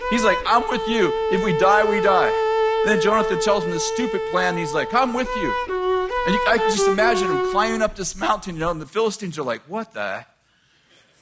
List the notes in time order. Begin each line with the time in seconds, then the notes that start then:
0.00 B4
0.47 A4
5.24 B4
5.68 F#4
6.09 B4
6.56 A4
6.76 G4
6.98 F#4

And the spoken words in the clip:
He's like, I'm with you. If we die, we die. And then Jonathan tells him this stupid plan. he's like, I'm with you. And you, I can just imagine him climbing up this mountain, you know, and the Philistines are like, what the